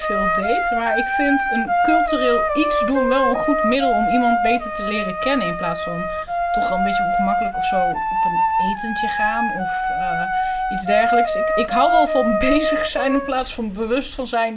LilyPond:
\new Staff \with { instrumentName = "flute" } { \time 4/4 \tempo 4 = 144 dis''4 f''4 g''2 | f''4 dis''4 d''4 c''4 | dis''4 f''2 dis''4~ | dis''2. f''4~ |
f''2 fis''4 a''4~ | a''4 gis''2 fis''4~ | fis''2 f''4 dis''4 | f''4 dis''2 cis''4 | }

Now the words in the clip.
veel date, maar ik vind een cultureel iets doen wel een goed middel om iemand beter te leren kennen. In plaats van toch wel een beetje ongemakkelijk of zo op een etentje gaan of uh, iets dergelijks. Ik, ik hou wel van bezig zijn in plaats van bewust van zijn